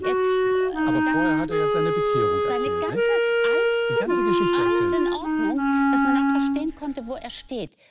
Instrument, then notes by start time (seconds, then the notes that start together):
clarinet
0.00 F#4
0.71 D#4
1.48 G#4
2.93 A#4
4.06 F4
5.21 D#4
5.53 C#4